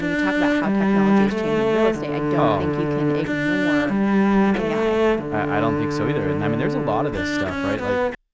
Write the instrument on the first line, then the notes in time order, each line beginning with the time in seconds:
cello
0.00 D4
0.63 G3
1.30 A3
1.94 D3
3.26 D4
3.89 G3
4.57 A3
5.18 D3
7.15 D4
7.49 C#4
7.78 B3